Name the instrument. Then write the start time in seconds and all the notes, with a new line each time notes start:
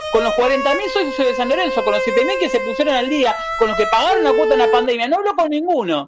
violin
0.00 D#5
0.41 C#5
0.81 C5
3.24 E5
4.07 A4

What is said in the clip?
Con los 40.000 socios de San Lorenzo, con los 7.000 que se pusieron al día, con los que pagaron la cuota en la pandemia, no habló con ninguno.